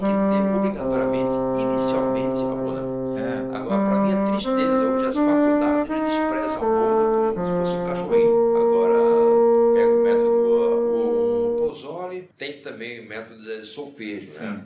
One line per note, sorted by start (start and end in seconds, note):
0.00 0.73 G3
0.77 3.68 C3
3.68 4.41 G3
4.43 5.13 C4
5.13 5.86 D4
5.88 6.60 D#4
6.60 7.33 A3
7.35 8.08 F3
8.08 11.70 A#3